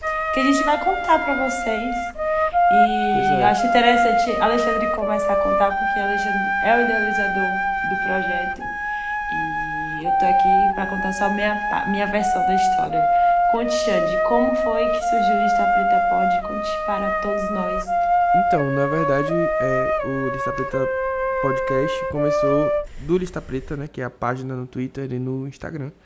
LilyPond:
\new Staff \with { instrumentName = "flute" } { \time 4/4 \tempo 4 = 84 dis''4 f''2 dis''8 f''8 | fis''4 f''4 dis''4 d''4 | g''1 | gis''2 g''4 gis''4~ |
gis''4 fis''4 f''4 dis''4~ | dis''4 f''2 dis''4~ | dis''4 f''4 cis''4 dis''4 | cis''4 c''2 d''4 | }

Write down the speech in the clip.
que a gente vai contar para vocês. E é. eu acho interessante Alexandre começar a contar, porque Alexandre é o idealizador do projeto. E eu tô aqui para contar só minha, minha versão da história. Conte, Xande, como foi que surgiu o Lista Preta Pod? Conte para todos nós. Então, na verdade, é, o Lista Preta Podcast começou do Lista Preta, né? Que é a página no Twitter e no Instagram.